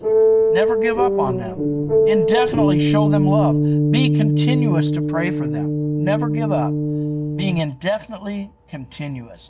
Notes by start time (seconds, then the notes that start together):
0.01 A3
0.96 G3
1.26 F#3
1.56 D3
1.88 A3
2.53 D3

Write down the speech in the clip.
Never give up on them. Indefinitely show them love. Be continuous to pray for them. Never give up. Being indefinitely continuous.